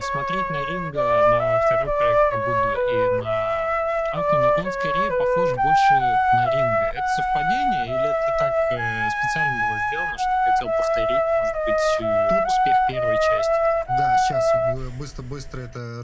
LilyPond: \new Staff \with { instrumentName = "flute" } { \time 4/4 \tempo 4 = 130 cis''2 d''4 e''4 | d''4 cis''4 b'4 e''4~ | e''4 d''4 cis''4 b'4 | g''4 fis''4 e''4 fis''4~ |
fis''4 e''2 gis''4~ | gis''2 fis''4 e''4~ | e''4 dis''4 e''4 fis''4 | dis''4 e''4 fis''4 e''4 | }